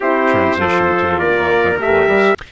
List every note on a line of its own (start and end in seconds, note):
0.00 0.60 C4
0.00 0.58 E4
0.00 0.59 G4
0.00 1.18 C5
0.58 1.19 F3
0.58 1.76 F4
0.58 1.19 A4
1.18 1.79 A#3
1.18 2.35 A#4
1.18 1.77 D5
1.78 2.07 A3
1.78 2.35 G4
1.78 2.35 E5
2.07 2.35 G3